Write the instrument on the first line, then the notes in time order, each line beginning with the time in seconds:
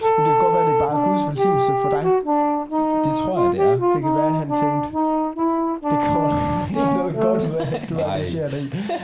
saxophone
0.00 A4
0.88 D4
1.34 G4
2.00 F#4
2.22 D4
2.68 D#4
3.32 F4
3.54 G4
3.77 F4
3.99 D#4
4.46 D4
4.90 D#4
5.33 E4
5.79 D4
6.69 C#4
7.11 A3